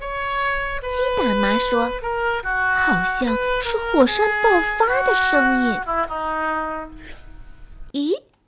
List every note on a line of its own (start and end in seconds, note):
0.00 0.81 C#5
0.82 2.02 B4
2.02 2.42 A#4
2.43 3.24 F#4
3.26 3.64 B4
3.64 4.05 A#4
4.07 4.87 G#4
4.87 5.85 F#4
5.85 6.06 E4
6.08 6.89 D#4